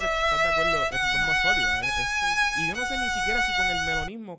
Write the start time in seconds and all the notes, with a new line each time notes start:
0.00 E5
0.91 F#5
1.82 G#5
2.74 F#5